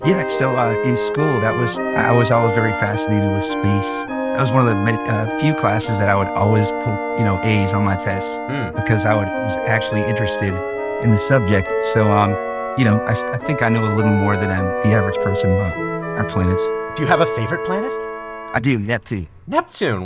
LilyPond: <<
  \new Staff \with { instrumentName = "trumpet" } { \time 4/4 \tempo 4 = 103 c''2 d''4 dis''4 | f''4 g''2 gis''4~ | gis''4 g''4 f''2~ | f''2. g''4~ |
g''4 gis''4 e''2~ | e''2 d''4 e''4 | fis''4 d''4 e''4. d''8 | cis''1 | }
  \new Staff \with { instrumentName = "horn" } { \time 4/4 g'4 gis'2 g'4 | ais'2. c''4 | ais'1~ | ais'1 |
c''2 gis'2 | cis''2 b'4 a'4~ | a'4 b'2 a'8 gis'8 | a'1 | }
  \new Staff \with { instrumentName = "trombone" } { \time 4/4 dis'2 f'4 dis'4 | d'4 dis'4 f'4 dis'4 | f'4 dis'4 d'2~ | d'2. dis'4~ |
dis'2 cis'8 dis'8 e'4 | a'4 fis'2 e'4 | d'8 e'8 fis'4 b4 e'4~ | e'1 | }
  \new Staff \with { instrumentName = "tuba" } { \time 4/4 c'8 ais8 gis4 g8 f8 c'4 | ais4 dis'4 d'4 c'4 | d'4 dis'4 ais2~ | ais2. dis'8 d'8 |
c'8 ais8 gis4 cis'2 | a4 ais4 b4 cis'4 | d'8 cis'8 b8 a8 gis8 fis8 e4 | a1 | }
>>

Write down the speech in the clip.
Yeah, so uh, in school, that was I was always very fascinated with space. That was one of the uh, few classes that I would always pull, you know, A's on my tests Hmm. because I would was actually interested in the subject. So, um, you know, I think I know a little more than um, the average person about our planets. Do you have a favorite planet? I do Neptune. Neptune.